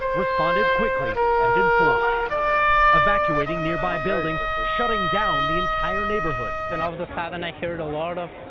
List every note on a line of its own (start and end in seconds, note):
0.00 1.15 C5
1.15 2.29 A#4
2.29 3.45 D5
3.45 6.89 D#5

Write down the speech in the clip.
responded quickly and in force, evacuating nearby buildings, shutting down the entire neighborhood. Then all of a sudden I heard a lot of,